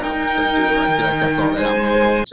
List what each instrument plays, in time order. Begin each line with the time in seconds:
0.00 cello D#4, viola D#4, violin A#4 G5
0.87 cello D#3
1.56 cello G#3, violin C5 G#5